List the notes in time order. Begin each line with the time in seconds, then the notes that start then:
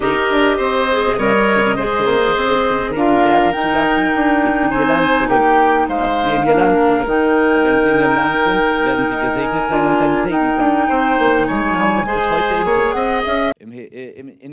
0.00 D#4 G4 A#4 D#5
0.30 D4
0.57 C4 C5
0.91 G#4
1.18 G3 A#4 C#5
1.75 G#3 G#4 C5
2.05 A#3
2.36 C4
2.91 D4 F4 A#4 F5
3.52 D#4 G5
4.14 D4
4.69 C4 C5 G#5
5.28 A#3 G4 G5
5.88 G#3 C5 F5
6.45 A#3 D4 A#4
7.05 D#3 D#4 G5
9.09 D#4
9.39 G#5
9.68 D4 F4
10.28 D#4 G5
10.58 D4
10.88 C4 C5
11.18 A#3
11.45 G#3 C#5 G#5
11.77 G3
12.05 G#3 G#4 C5
12.64 A#3 C#5
12.91 C4 D#5 F#5
13.24 C#4 E5